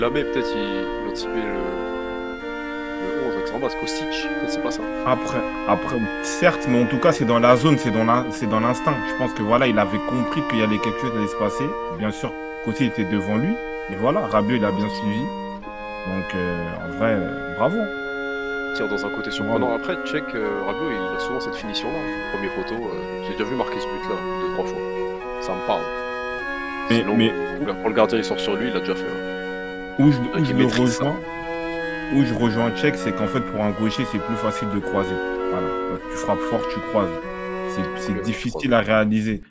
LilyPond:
<<
  \new Staff \with { instrumentName = "oboe" } { \time 4/4 \tempo 4 = 50 ais'4 f''2 g''4 | gis''2 g''4 a''4 | ais''2 g''2 | ais''4 gis''4 f''2~ |
f''4 fis''4 gis''4 ais''4~ | ais''4 gis''2 fis''4~ | fis''2 gis''4 fis''8 e''8 | dis''8 e''8 fis''8 e''8 dis''4 cis''4 | }
  \new Staff \with { instrumentName = "viola" } { \time 4/4 f'2 ais'2 | c''4 ais'2 c''4 | d''2 ais'2~ | ais'4 c''4 gis'2~ |
gis'4 cis''4 b'4 ais'8 b'8 | cis''8 ais'8 dis''4 cis''8 gis'8 ais'4~ | ais'4 b'2 ais'4 | b'4 fis'4 b'2 | }
  \new Staff \with { instrumentName = "cello" } { \time 4/4 d'4 c'4 d'4 dis'4~ | dis'4 f'4 dis'2 | f'2 dis'2~ | dis'2 cis'2~ |
cis'2 dis'8 f'8 fis'4~ | fis'2 f'4 cis'4~ | cis'4 dis'4 e'8 dis'8 cis'4 | gis'4 cis'4 dis'8 e'8 fis'4 | }
  \new Staff \with { instrumentName = "bassoon" } { \time 4/4 ais4 a4 ais4 dis'8 d'8 | c'4 d'4 dis'4 c'4 | d'4 ais4 dis'2 | g4 gis4 cis'4 cis4 |
cis'8 c'8 ais4 gis4 fis8 gis8 | fis4 b4 cis'4 fis4~ | fis4 b4 e4 fis4 | gis4 ais4 b4 fis4 | }
>>